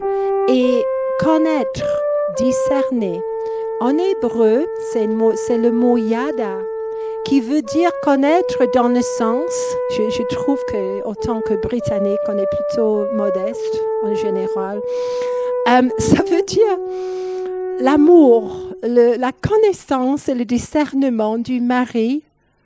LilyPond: \new Staff \with { instrumentName = "horn" } { \time 4/4 \tempo 4 = 102 g'4 c''2 d''4 | c''4 a'2.~ | a'1~ | a'4 cis''4 b'2~ |
b'2. a'4 | d''2 cis''4 a'4~ | a'4 b'2 a'8 g'8 | fis'1 | }